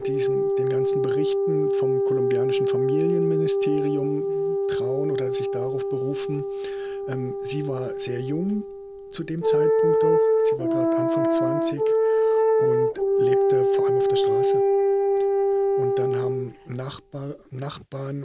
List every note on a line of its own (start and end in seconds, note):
0.00 9.41 G4
9.41 10.59 A4
10.59 11.76 E4
11.76 12.94 A4
12.97 16.50 G4